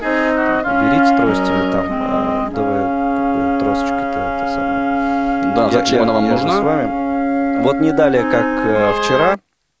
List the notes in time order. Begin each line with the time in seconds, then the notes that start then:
0.00 C4 D#4 G#4 D#5
0.36 F#4
0.62 C#4 F4 F5
1.24 F#3 A#4 D#5
1.86 G#3 C4 G#4
2.51 C#3 C#4 F5
6.89 C#4
7.84 F#5
8.13 C4 D#4 G#5
8.73 G#3 G#4 C5